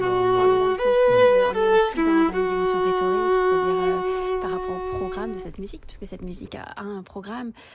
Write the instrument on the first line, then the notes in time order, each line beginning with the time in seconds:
violin
0.00 F#4
0.78 B4
1.53 A4
1.97 E4
2.32 F#4